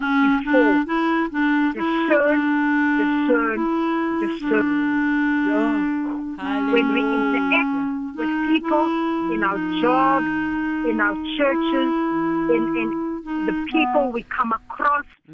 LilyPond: \new Staff \with { instrumentName = "clarinet" } { \time 4/4 \tempo 4 = 136 cis'4 d'4 e'4 d'4 | e'4 d'2. | e'2 d'2~ | d'2~ d'8 cis'4.~ |
cis'2~ cis'8 dis'4 e'8~ | e'4. dis'2~ dis'8~ | dis'2 e'2~ | e'2 dis'4 b4 | }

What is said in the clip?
before discern, discern, discern. Sure. When we interact Hallelujah. with people in our jobs, in our churches, Mm. in, in the people we come across,